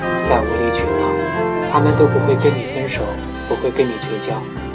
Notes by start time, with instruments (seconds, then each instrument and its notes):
0.00 tuba F3, trombone C4, horn F4, trumpet D#5
0.23 horn A4
0.42 trombone A#3, tuba A#3, horn F4, trumpet D5
0.85 tuba D#3, horn G4, trumpet C5
1.32 tuba F3, trombone A3, horn F4
1.53 horn D#4
1.73 tuba A#2, trombone F3, horn D4, trumpet A#4